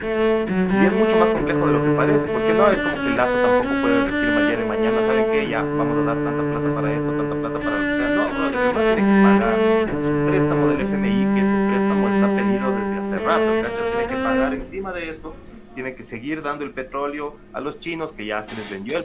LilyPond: \new Staff \with { instrumentName = "cello" } { \time 4/4 \tempo 4 = 132 a4 fis8 g8 a4 d4~ | d4 a4 d'8 cis'8 b4 | cis'4 d'4 a2 | d1~ |
d8. d'4. cis'8 b8 a8 g16~ | g8. a4 d2 g16~ | g1~ | g4 a4 ais4 c'4 | }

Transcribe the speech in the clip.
Y es mucho más complejo de lo que parece, porque no es como que el Lazo tampoco puede decirme al día de mañana, ¿saben qué? Ya, vamos a dar tanta plata para esto, tanta plata para lo que sea. No, brother, el man tiene que pagar su préstamo del FMI, que ese préstamo está pedido desde hace rato, ¿cachas? Tiene que pagar encima de eso, tiene que seguir dando el petróleo a los chinos, que ya se les vendió el